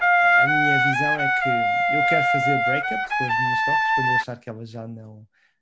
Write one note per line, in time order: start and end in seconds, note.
0.00 0.46 F5
0.46 0.93 F#5
0.93 1.16 G#5
1.18 1.41 F#5
1.41 2.83 F5
2.83 3.06 F#5
3.09 3.29 G#5
3.29 4.23 A5